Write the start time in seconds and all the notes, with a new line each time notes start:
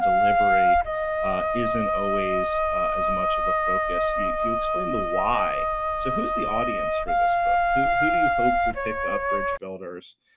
0.00 F5
0.84 D#5
7.06 F5
8.74 C#5